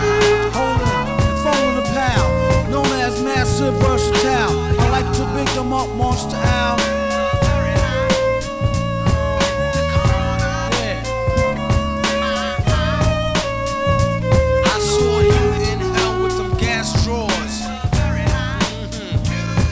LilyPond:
\new Staff \with { instrumentName = "violin" } { \time 4/4 \tempo 4 = 114 gis'4 ais'8 b'8 cis''2 | c''4 gis'2.~ | gis'1 | cis''2. c''4 |
cis''1~ | cis''4 c''4 cis''2 | dis''4. cis''4. c''4 | gis'2 fis'2 | }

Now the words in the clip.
Holding and folding the pal, known as massive versatile. I like to big them up, monster owl. Drawers. Mhm.